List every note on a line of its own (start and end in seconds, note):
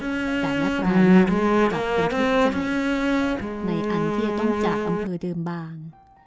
0.00 0.85 C#4
0.85 1.28 F#3
1.28 1.71 G#3
1.71 2.10 A#3
2.10 2.52 C4
2.52 3.37 C#4
3.40 5.07 G#3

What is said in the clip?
แต่แม่ปลายนั้นกลับเป็นทุกข์ใจในอันที่จะต้องจากอำเภอเดิมบาง